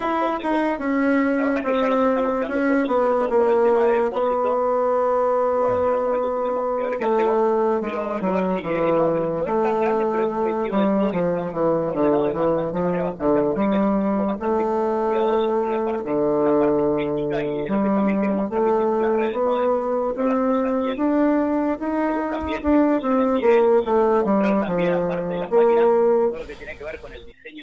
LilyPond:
\new Staff \with { instrumentName = "bassoon" } { \time 4/4 \tempo 4 = 73 e'8 dis'8 cis'4 c'4 cis'8 b8 | ais4 b2.~ | b8 a4 gis8 fis8 e4 a8~ | a4 g8 f8 e8 d8 e8 f8 |
d8 g4 a2 d8~ | d4. g4 a4 b8~ | b8 c'4 d'4 dis'4 d'8 | c'8 ais8 a8 g8 f4 ais4 | }